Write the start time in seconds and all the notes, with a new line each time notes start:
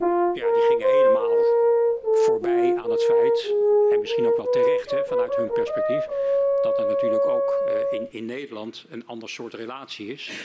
0.00 F4
0.41 A#4
0.81 C5
1.19 A#4
2.03 A4
2.41 F4
2.84 A#4
3.43 G#4
4.05 A#4
4.43 B4
4.87 C#5
5.07 B4
5.27 C#5
5.49 A#4
5.66 D#5
6.08 C#5